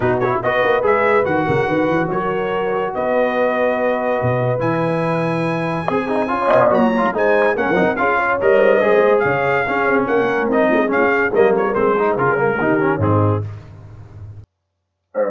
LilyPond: <<
  \new Staff \with { instrumentName = "trumpet" } { \time 4/4 \tempo 4 = 143 b'8 cis''8 dis''4 e''4 fis''4~ | fis''4 cis''2 dis''4~ | dis''2. gis''4~ | gis''1 |
ais''4 gis''4 fis''4 f''4 | dis''2 f''2 | fis''4 dis''4 f''4 dis''8 cis''8 | c''4 ais'2 gis'4 | }
  \new Staff \with { instrumentName = "horn" } { \time 4/4 fis'4 b'2~ b'8 ais'8 | b'4 ais'2 b'4~ | b'1~ | b'2 gis'4 cis''4~ |
cis''4 c''4 ais'4 gis'8 cis''8~ | cis''4 c''4 cis''4 gis'4 | ais'4. gis'4. ais'4~ | ais'8 gis'4. g'4 dis'4 | }
  \new Staff \with { instrumentName = "trombone" } { \time 4/4 dis'8 e'8 fis'4 gis'4 fis'4~ | fis'1~ | fis'2. e'4~ | e'2 gis'8 dis'8 f'4 |
fis'8 f'8 dis'4 cis'8 dis'8 f'4 | ais'4 gis'2 cis'4~ | cis'4 dis'4 cis'4 ais4 | c'8 dis'8 f'8 ais8 dis'8 cis'8 c'4 | }
  \new Staff \with { instrumentName = "tuba" } { \time 4/4 b,4 b8 ais8 gis4 dis8 cis8 | dis8 e8 fis2 b4~ | b2 b,4 e4~ | e2 c'4 cis'4 |
fis4 gis4 ais8 c'8 cis'4 | g4 gis4 cis4 cis'8 c'8 | ais4 c'4 cis'4 g4 | gis4 cis4 dis4 gis,4 | }
>>